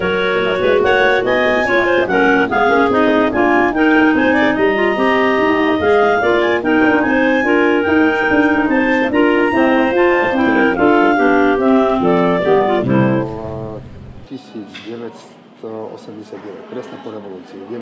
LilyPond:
<<
  \new Staff \with { instrumentName = "clarinet" } { \time 4/4 \tempo 4 = 145 cis''2 fis''4 gis''4~ | gis''4 fis''4 f''4 dis''4 | gis''4 g''4 gis''4 ais''4~ | ais''2 f''4. gis''8 |
g''4 gis''2 g''4~ | g''4 a''4 ais''2 | a''4 g''4 f''2 | e''4 d''2 c''4 | }
  \new Staff \with { instrumentName = "clarinet" } { \time 4/4 ais'4. b'8 cis''4 dis''4 | cis''8 c''8 ais'4 gis'2 | f'4 ais'4 c''8 d''8 dis''4~ | dis''2. d''4 |
ais'4 c''4 ais'2~ | ais'4 c''4 ais'4 c''4~ | c''4. ais'8 a'4 g'4~ | g'4 a'4 g'8 f'8 e'4 | }
  \new Staff \with { instrumentName = "clarinet" } { \time 4/4 fis'1 | f'4 cis'4 b8 cis'8 dis'4 | ais4 dis'2~ dis'8 f'8 | g'2 gis'4 f'4 |
dis'2 f'4 dis'4~ | dis'2 f'4 c'4 | f'4 e'4 f'4 d'4 | c'2 b4 g4 | }
  \new Staff \with { instrumentName = "tuba" } { \time 4/4 fis4. gis8 ais4 b4 | cis'4 fis4 gis8 ais8 c'4 | d'4 dis'4 c'4 g4 | c'4 dis'4 gis4 ais4 |
dis'8 d'8 c'4 d'4 dis'4 | d'4 c'4 d'4 e'4 | f'4 c'4 d'4 b4 | c'4 f4 g4 c4 | }
>>